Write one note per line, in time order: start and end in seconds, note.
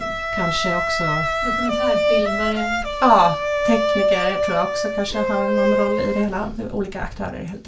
0.00 1.69 E5
1.69 2.25 D5
2.25 2.54 E5
2.56 2.84 F5
2.84 5.10 D5
5.13 6.26 C5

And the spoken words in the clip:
kanske också dokumentärfilmare. Ja, tekniker tror jag också kanske har någon roll i det hela, olika aktörer helt